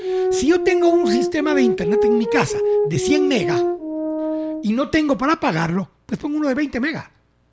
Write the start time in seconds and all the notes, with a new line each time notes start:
0.00 F#4
0.45 F4
1.38 F#4
1.77 G#4
2.22 A#4
2.46 G#4
2.91 F#4
3.34 F4
3.78 D#4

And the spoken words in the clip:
si yo tengo un sistema de Internet en mi casa de 100 megas, y no tengo para pagarlo, pues pongo uno de 20 megas.